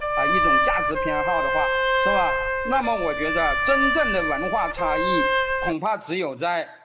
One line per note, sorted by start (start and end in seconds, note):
0.00 0.94 D5
0.94 2.83 C5
2.83 4.73 D5
4.77 5.72 C5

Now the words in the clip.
啊一种价值偏好的话。是吧？那么我觉得真正的文化差异，恐怕只有在